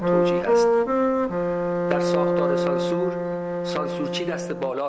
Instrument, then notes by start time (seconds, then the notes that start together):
bassoon
0.00 F3
0.45 A#3
0.86 C4
1.29 F3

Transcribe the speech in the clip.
توجیه است. در ساختار سانسور سانسورچی دست بالا